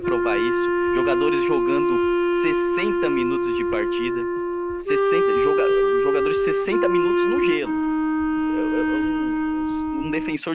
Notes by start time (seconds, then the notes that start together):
0.00 F4
4.85 G4
6.68 F4
7.61 D#4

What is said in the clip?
provar isso. Jogadores jogando 60 minutos de partida. 60, joga, jogadores 60 minutos no gelo. Eu, eu, eu, um defensor